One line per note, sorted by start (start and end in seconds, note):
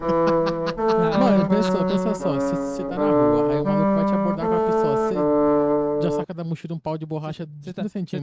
0.00 0.73 E3
0.76 1.11 A3
1.11 1.48 G3
1.48 2.18 F#3
2.18 2.91 C#3
2.95 3.63 D3
3.63 4.36 G3
4.40 5.13 A3
5.13 6.23 D3